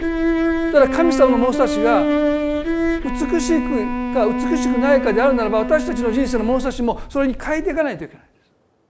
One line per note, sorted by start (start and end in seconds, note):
0.00 0.75 E4
0.77 1.51 C4
1.51 2.64 D4
2.64 3.01 E4
3.02 6.77 B3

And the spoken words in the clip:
とだから神様の物差しが美しくか美しくないかであるならば私たちの人生の物差しもそれに変えていかないといけない。